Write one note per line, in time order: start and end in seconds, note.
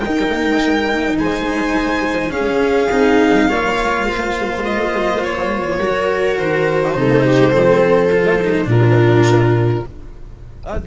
0.00 2.29 D#4
0.00 1.18 D#4
0.00 1.17 A#4
0.00 1.15 G5
1.18 2.33 G#3
1.18 2.31 C5
1.18 2.31 G#5
2.29 2.87 C#4
2.29 2.91 C#4
2.29 3.46 G#4
2.29 4.62 F5
2.91 3.49 C4
2.91 3.49 D#4
3.48 5.79 A#3
3.48 5.79 F4
3.48 4.06 C#5
4.06 5.78 C5
4.64 5.22 D#5
5.23 6.37 C#5
5.78 6.37 F#3
5.78 6.93 F#4
5.78 6.93 A#4
6.37 6.95 D#3
6.37 8.68 C5
6.93 7.53 C3
6.93 7.51 D#4
6.93 7.25 A4
7.25 7.50 G4
7.50 8.65 F3
7.50 8.10 C4
7.50 8.66 A4
8.11 8.40 F4
8.41 8.64 D#4
8.64 9.81 A#2
8.64 9.80 D4
8.64 9.85 F4
8.64 9.85 A#4